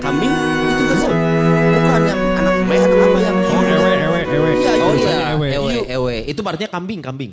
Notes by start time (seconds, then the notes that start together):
0.00 D#3 B3 F#4 F#5
1.06 E3 G#4 E5
2.12 F#3 F#4 C#5
2.67 A#3 B4
2.92 G#3
3.18 A#3 C#5
4.23 B2 D#4 B4